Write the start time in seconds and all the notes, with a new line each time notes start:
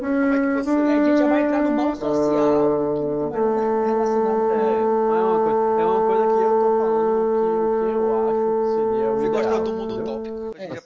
0.00 C#4
0.64 D4
1.99 D3
3.31 A3